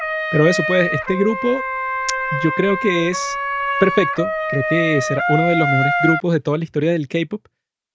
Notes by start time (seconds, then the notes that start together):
0.00 D#5
1.06 C5
3.11 C#5
4.17 D#5
5.18 F5